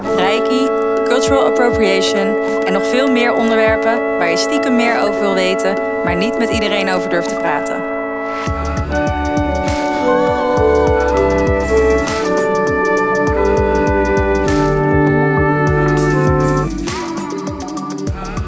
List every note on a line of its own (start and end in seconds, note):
0.00 8.88 A3
0.00 8.89 C#4
0.00 10.01 A4
0.00 8.90 E5
8.88 9.44 D4
8.88 11.66 D4
8.88 11.12 F#5
9.44 10.00 C#4
10.00 10.56 B3
10.00 11.67 B4
10.56 11.11 A3
11.12 11.68 G3
11.12 12.23 E5
11.66 12.23 A3
11.66 12.21 C#4
11.66 13.90 A4
12.23 13.34 F#3
12.23 16.11 D4
12.23 13.34 D5
13.34 14.45 G3
13.34 14.46 B4
13.90 15.56 G4
14.46 16.68 D3
14.46 16.68 A4
15.56 16.67 F#4
16.11 16.66 C4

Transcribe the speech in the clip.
Reiki, cultural appropriation en nog veel meer onderwerpen waar je stiekem meer over wil weten, maar niet met iedereen over durft te praten.